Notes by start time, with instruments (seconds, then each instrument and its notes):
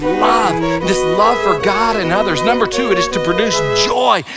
0.00 tuba B3, viola D#4, flute F#4, violin B4
0.41 tuba E3, viola E4, flute G#4
0.60 flute A#4, violin C#5
0.79 tuba B3, viola F#4, flute B4, violin D#5
1.21 tuba A#3, viola G#4, violin E5
1.39 tuba G#3
1.57 tuba A#3, viola F#4, flute C#5, violin F#5
1.91 violin E5
2.00 tuba B3, flute B4, violin D#5
2.71 tuba A#3, violin C#5, flute C#5
3.10 tuba B3, flute B4, violin D#5
3.32 tuba A#3
3.51 tuba G#3, viola G#4, violin E5